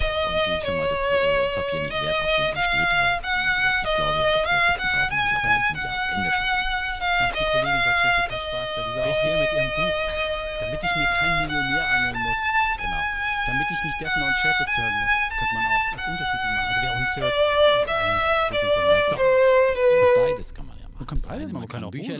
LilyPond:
\new Staff \with { instrumentName = "violin" } { \time 4/4 \tempo 4 = 94 dis''4 cis''2 dis''4 | f''4 fis''4 dis''4 f''8 fis''8 | gis''4 fis''2 f''8 dis''8 | f''4 dis''2.~ |
dis''4 f''4 fis''4 a''4 | gis''2 fis''4 gis''4 | a''4 fis''2 d''4 | e''4 d''4 c''4 b'4 | }